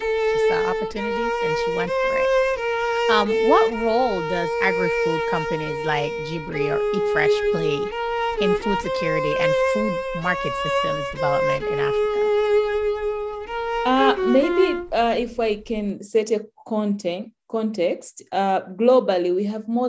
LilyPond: \new Staff \with { instrumentName = "violin" } { \time 4/4 \tempo 4 = 129 a'2 ais'2 | c''4. ais'4. a'4 | ais'1~ | ais'2 gis'2~ |
gis'4 ais'4 gis'8 ais'8 c''4~ | c''2 cis''2 | c''4 gis'2.~ | gis'4 ais'4 gis'8 fis'8 f'4 | }